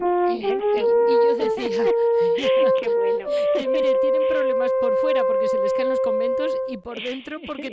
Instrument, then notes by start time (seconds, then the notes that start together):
horn
0.00 F4
0.42 G4
0.60 G#4
0.80 A#4
1.38 A4
1.61 A#4
2.42 C5
2.81 A#4
3.24 D5
3.63 C5